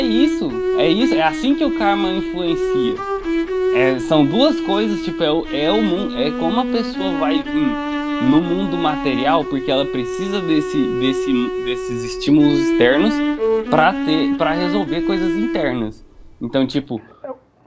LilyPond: \new Staff \with { instrumentName = "viola" } { \time 4/4 \tempo 4 = 121 e'4 fis'4 e'8 dis'8 e'4~ | e'4 fis'4 g'8 e'8 fis'4 | e'2. dis'4 | b2 cis'4 d'4~ |
d'4 cis'2 fis'4~ | fis'1~ | fis'4 e'4 d'4 a8 b8 | cis'4 d'4 e'2 | }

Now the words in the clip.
isso, é isso, é assim que o karma influencia. É, são duas coisas, tipo, é, é o é como a pessoa vai vir no mundo material, porque ela precisa desse, desse, desses estímulos externos para ter para resolver coisas internas. Então, tipo,